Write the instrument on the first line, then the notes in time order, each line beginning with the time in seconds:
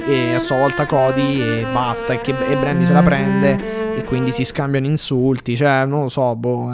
cello
0.00 E4
0.45 F4
0.89 C4
1.37 D4
1.60 C4
1.83 A#3
2.26 C4
2.70 F3
3.14 G3
3.61 A3
4.04 A#3